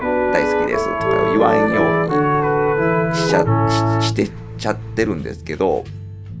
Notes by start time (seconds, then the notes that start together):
0.00 B3 D4 F#4 B4
0.37 G#4
0.69 A3 E4 A4 C#5
1.04 G3
1.36 F#3 D4 D5
1.72 E3 E4 G#4
2.07 D3 F#4 A4 C#5
2.42 B4
2.77 E3 E4
3.13 G#4
3.31 D4
3.45 A2 C#4 E4 A4